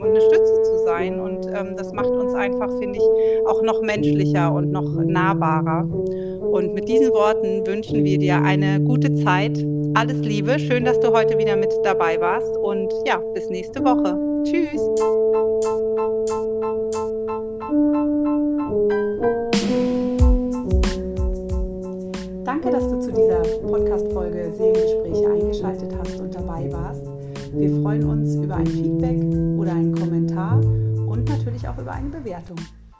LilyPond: \new Staff \with { instrumentName = "tuba" } { \time 4/4 \tempo 4 = 61 a4 fis4 b4 a4 | d4 e4 fis8 gis8 a4 | d2. a4~ | a2 d'4 a4~ |
a2 d'4 gis8 ais8 | b4 fis2 b8 a8 | gis4 a8 gis8 fis4 cis4 | d4 e2 a,4 | }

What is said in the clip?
und eine Stütze zu sein. Und ähm, das macht uns einfach, finde ich, auch noch menschlicher und noch nahbarer. Und mit diesen Worten wünschen wir dir eine gute Zeit alles Liebe, schön, dass du heute wieder mit dabei warst und ja, bis nächste Woche. Tschüss. Danke, dass du zu dieser Podcast-Folge Seelengespräche eingeschaltet hast und dabei warst. Wir freuen uns über ein Feedback oder einen Kommentar und natürlich auch über eine Bewertung.